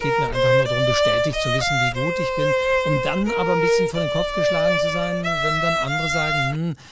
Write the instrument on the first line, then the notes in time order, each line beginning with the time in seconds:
violin
0.00 A#4
0.33 C5
0.65 D5
1.32 D#5
1.61 F5
1.94 C5
3.25 A#4
3.94 D5
5.23 E5
5.87 F5